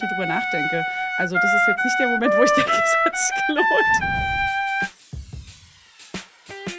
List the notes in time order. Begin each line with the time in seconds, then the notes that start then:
0.00 F#5
1.33 F5
1.76 F#5
2.23 D5
2.67 E5
3.12 F#5
3.31 G5
3.56 A5
4.00 G5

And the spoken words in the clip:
nur drüber nachdenke. Also das ist jetzt nicht der Moment, wo ich denke, es hat sich gelohnt.